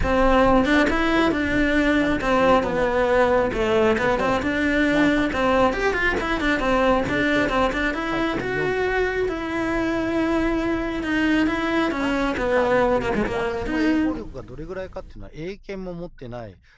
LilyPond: \new Staff \with { instrumentName = "cello" } { \time 4/4 \tempo 4 = 136 c'4. d'8 e'4 d'4~ | d'4 c'4 b2 | a4 b8 c'8 d'2 | c'4 g'8 f'8 e'8 d'8 c'4 |
d'4 c'8 d'8 e'4 fis'4~ | fis'4 e'2.~ | e'4 dis'4 e'4 cis'4 | b4. ais16 gis16 ais4 dis'4 | }